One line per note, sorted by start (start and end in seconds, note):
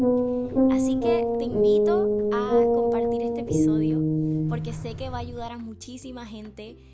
0.00 0.49 B3
0.55 1.01 C4
1.01 1.50 A#3
1.53 2.48 G#3
2.48 3.46 A#3
3.50 4.48 D#3